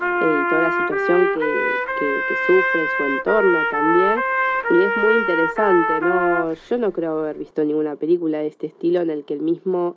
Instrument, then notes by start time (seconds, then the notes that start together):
trumpet
0.00 F4
0.91 G4
1.40 B4
1.87 C5
3.26 A#4
3.72 A4
4.16 C5
4.63 A#4
5.56 A4
6.01 F4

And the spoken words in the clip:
eh, y toda la situación que, que, sufre, su entorno también. Y es muy interesante, ¿no? Yo no creo haber visto ninguna película de este estilo en el que el mismo